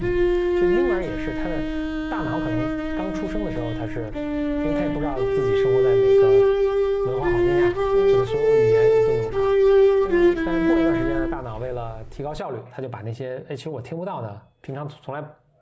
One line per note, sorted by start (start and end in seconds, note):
0.00 1.01 F4
1.01 4.11 D#4
4.13 5.16 D4
5.16 7.22 G4
7.22 7.74 F4
7.74 8.26 G4
8.26 9.30 A4
9.32 10.10 G4
10.10 10.35 F4
10.35 11.38 E4